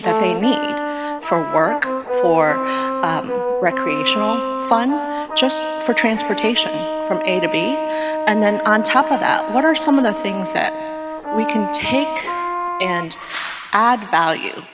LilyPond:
\new Staff \with { instrumentName = "trombone" } { \time 4/4 \tempo 4 = 147 a4 d'2 e'4 | d'8 c'8 b4 c'2 | b4 c'2. | d'4 dis'2 d'4 |
dis'1~ | dis'1~ | dis'2.~ dis'8 d'8~ | d'4 dis'4 f'2 | }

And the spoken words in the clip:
that they need for work, for um, recreational fun, just for transportation from A to B. And then on top of that, what are some of the things that we can take and add value,